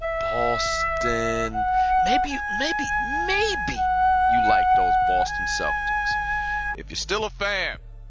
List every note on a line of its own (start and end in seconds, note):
0.00 1.50 E5
1.51 2.26 F#5
2.28 3.74 G#5
3.74 5.24 F#5
5.24 6.74 G#5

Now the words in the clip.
Boston. Maybe, maybe, maybe you like those Boston Celtics. If you're still a fan,